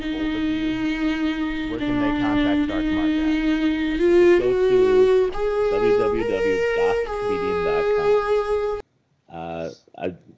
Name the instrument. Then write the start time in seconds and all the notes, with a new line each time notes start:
viola
0.00 D#4
1.79 D4
2.68 D#4
3.99 F4
4.40 F#4
5.33 G#4
6.19 A#4
7.06 G#4